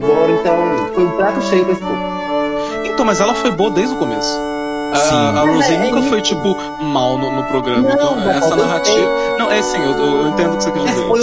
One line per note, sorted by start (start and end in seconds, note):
0.00 1.32 A3
0.00 0.43 C#4
0.00 0.90 E4
0.00 0.45 A4
0.44 0.88 D4
0.44 0.90 B4
0.90 1.79 E4
0.90 8.51 A4
0.90 1.81 C#5
1.32 1.77 G3
1.79 2.24 F#3
1.79 3.12 D4
1.79 2.70 D5
2.25 2.67 D3
2.67 3.57 A3
2.67 3.57 E5
3.12 3.56 C#4
3.56 6.73 D3
3.56 8.49 D4
3.56 7.15 F#5
6.73 8.07 D4
7.17 7.62 E5
7.62 11.19 F#5
8.07 8.51 C#4
8.51 8.96 B3
8.51 9.39 C#4
8.51 9.41 C#5
8.97 9.40 A#3
9.39 9.85 B3
9.39 11.18 D4
9.39 10.31 F#4
9.89 10.28 A3
10.28 10.73 G3
10.28 11.19 B4
10.73 11.17 F#3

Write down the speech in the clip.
boro, então foi um prato cheio pra esse povo. Então, mas ela foi boa desde o começo. A, Sim. a Rosé é- é nunca isso. foi, tipo, mal no, no programa. Não, então, Bocó, essa narrativa. Não, é assim, eu, eu entendo o que você quis Mas dizer. foi